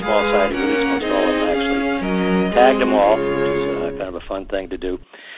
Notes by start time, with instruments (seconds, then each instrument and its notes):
0.00 cello G#3, viola G#4, violin B4 F5
0.50 cello A#3, viola C#4, violin A#4 F#5
0.99 cello C4, viola D#4, violin G#4 D#5
1.51 viola C#4, cello C#4, violin F5
2.00 cello F#3, violin A#4 D#5
2.50 cello G#3, viola C4, violin G#4
2.78 violin F#4
3.00 cello C#3, viola G#3, violin F4 C#5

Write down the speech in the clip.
small side. He released most all of them actually. Tagged them all, which is uh, kind of a fun thing to do.